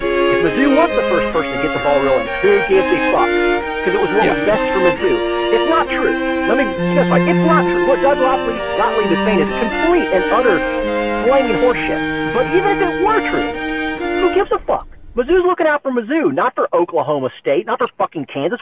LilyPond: <<
  \new Staff \with { instrumentName = "violin" } { \time 4/4 \tempo 4 = 133 cis''4 dis''2 f''4~ | f''4 g''4 gis''4 f''4 | g''2 a''4 ais''4~ | ais''4 g''2 a''4~ |
a''2. ais''4~ | ais''4 a''4 g''2 | f''2 g''2~ | g''4 f''4 g''4 f''4 | }
  \new Staff \with { instrumentName = "violin" } { \time 4/4 gis'4. ais'8 c''4 cis''4~ | cis''2 c''4 ais'4~ | ais'2 c''4 d''4~ | d''4 c''2.~ |
c''2 d''2~ | d''4 dis''8 f''8 ais'4 c''4~ | c''4 ais'2.~ | ais'1 | }
  \new Staff \with { instrumentName = "viola" } { \time 4/4 f'4 dis'4 gis'2~ | gis'4 ais'4 dis'4 f'4 | dis'2. f'4~ | f'4 e'2 f'4~ |
f'2. g'4~ | g'4. f'8 dis'2~ | dis'4 d'4 dis'2~ | dis'4 d'4 dis'4 f'4 | }
  \new Staff \with { instrumentName = "cello" } { \time 4/4 cis'4 c'4 gis4 cis'4 | c'4 ais4 c'4 d'4 | dis'4 d'4 c'4 ais4~ | ais4 c'2 f4~ |
f4 f'8 e'8 d'8 c'8 ais8 a8 | g4 c'8 d'8 dis'8 d'8 c'8 ais8 | gis4 ais4 dis2~ | dis4 ais4 dis'4 d'4 | }
>>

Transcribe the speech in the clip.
if Mizzou was the first person to get the ball rolling, who gives a fuck? Because it was what yeah. was best for Mizzou. It's not true. Let me specify. It's not true. What Doug Gottlieb, Gottlieb is saying is complete and utter flaming horseshit. But even if it were true, who gives a fuck? Mizzou's looking out for Mizzou, not for Oklahoma State, not for fucking Kansas.